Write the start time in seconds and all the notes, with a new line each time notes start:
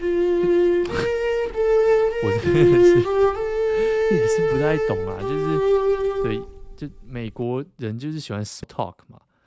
0.00 F4
0.88 A#4
1.53 A4
2.12 A#4
2.43 F4
3.04 G4
3.34 A4
5.20 G4